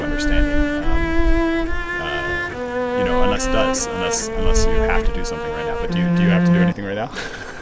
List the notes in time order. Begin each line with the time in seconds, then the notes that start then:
0.00 D4
0.83 E4
1.66 F4
2.52 B3
3.37 C4
3.77 A#3
4.20 A3
5.04 A#3
5.88 F3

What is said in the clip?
understanding. Um, uh, you know, unless it does, unless unless you have to do something right now. But do you do you have to do anything right now?